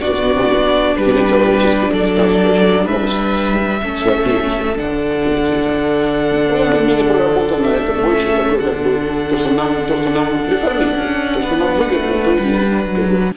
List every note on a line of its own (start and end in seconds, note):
0.00 0.95 B3
0.00 3.81 D4
0.00 0.96 F#4
0.00 0.96 D5
0.95 1.90 G3
0.95 1.91 G4
0.95 1.91 B4
1.91 2.86 F#3
1.91 2.85 A4
1.91 2.87 D5
2.85 3.81 G3
2.85 3.80 B4
2.85 4.77 E5
3.82 4.76 A3
3.82 4.76 C#4
3.82 11.43 A4
4.76 7.62 D3
4.76 8.08 D4
4.76 7.62 F#5
7.62 8.59 A3
7.62 8.58 E5
8.08 8.55 C#4
8.59 10.45 D3
8.59 13.32 D4
8.59 13.32 F#5
10.45 10.93 D4
10.96 11.40 C#4
11.40 11.88 B3
11.40 13.32 B4
11.90 12.37 A3
12.38 12.85 G3
12.85 13.32 F#3